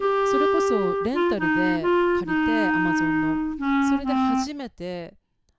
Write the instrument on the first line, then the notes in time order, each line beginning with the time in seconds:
clarinet
0.00 G4
1.12 F4
1.37 D#4
1.80 F4
2.23 D#4
3.57 C#4
4.02 C4